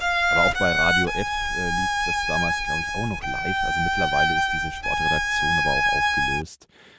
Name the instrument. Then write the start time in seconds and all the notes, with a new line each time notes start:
violin
0.00 F5
0.55 F#5
1.06 G#5
3.21 G5
4.82 G#5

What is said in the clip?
Aber auch bei Radio F äh, lief das damals, glaube ich, auch noch live. Also mittlerweile ist diese Sportredaktion aber auch aufgelöst.